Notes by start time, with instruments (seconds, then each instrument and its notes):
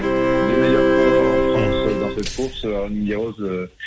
0.00 cello C3, viola G3, violin E4 C5